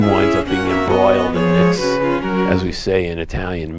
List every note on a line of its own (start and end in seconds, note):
0.00 0.46 C#4
0.00 0.43 E4
0.00 0.46 G#4
0.00 0.44 E5
0.43 0.90 A#3
0.43 0.87 C#4
0.43 1.33 F#4
0.43 0.68 F#5
0.68 0.89 E5
0.89 1.33 B3
0.89 1.55 B3
0.89 1.33 D#5
1.33 1.77 F3
1.33 1.77 G#4
1.33 1.77 C#5
1.55 1.77 G#3
1.77 2.21 C#3
1.77 2.69 C#4
1.77 2.00 F#4
1.77 2.20 B4
2.02 2.23 F4
2.21 2.66 F#3
2.21 2.66 F#4
2.21 2.65 A#4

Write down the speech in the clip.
winds up being embroiled in nick's as we say in italian